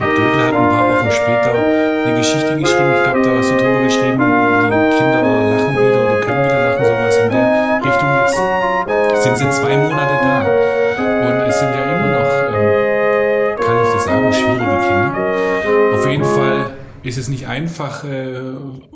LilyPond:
<<
  \new Staff \with { instrumentName = "trumpet" } { \time 4/4 \tempo 4 = 115 dis''4 f''2 g''4~ | g''4 f''4 dis''2 | f''4 g''4 gis''2 | f''4 fis''4 gis''4 f''4 |
ais''4 gis''8 fis''8 f''8 fis''8 gis''4 | fis''2 f''2 | dis''2 cis''4 dis''4 | f''4 dis''2 cis''4 | }
  \new Staff \with { instrumentName = "horn" } { \time 4/4 ais'4. c''8 d''4 dis''4~ | dis''4 c''2. | ais'2 gis'4 c''4 | cis''2 dis''4 cis''4~ |
cis''4 c''4 gis'4 cis''4~ | cis''4 dis''4. cis''16 c''16 cis''4 | c''2 ais'4 gis'8 fis'8 | f'4 ais'4 gis'8 fis'8 f'4 | }
  \new Staff \with { instrumentName = "trombone" } { \time 4/4 g'4 f'4 ais'2~ | ais'4 gis'4 g'4 gis'4 | f'4 dis'2 gis'4~ | gis'4 ais'4 dis'4 f'4 |
fis'8 f'8 dis'4 cis'8 dis'8 f'4 | ais'4 gis'2.~ | gis'2 f'4 dis'4 | cis'2 c'4 gis4 | }
  \new Staff \with { instrumentName = "tuba" } { \time 4/4 dis'4 d'4 ais4 dis'4~ | dis'4 f'4 c'2 | d'4 dis'4 c'4 gis4 | cis'4 ais4 c'4 cis'4 |
fis4 gis4 cis4. c'8 | ais4 c'4 cis'4 cis4 | gis2 ais4 c'4 | cis'4 fis4 gis4 cis4 | }
>>